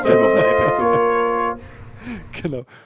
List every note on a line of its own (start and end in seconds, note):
0.00 0.80 A3
0.00 0.42 C4
0.00 0.77 C5
0.00 0.79 D#5
0.42 1.58 F4
0.79 1.57 A#3
0.79 1.58 A#4
0.79 1.56 C#5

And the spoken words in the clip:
Film auf dem iPad guckst. Genau.